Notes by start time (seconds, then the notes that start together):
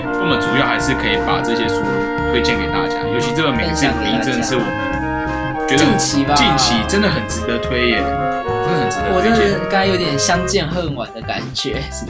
0.00 A#2 D4 F4 A#4
1.03 A#3 A#4 F5
3.40 D#4 G5
3.93 C#4
4.46 C4 C5 G#5
4.76 C#4
4.99 D#4 A#4
5.28 C5
5.53 D#3 C#5 G5
6.05 G#3 C5 G#5
7.38 G#4 D#5
7.90 C#4 C#5 F5
8.17 C4
8.41 A#3 F#4 F#5
8.92 G#3 G#4 F5
9.47 F#3 A#4 D#5
9.97 G#3 G#4 C5
10.28 F#4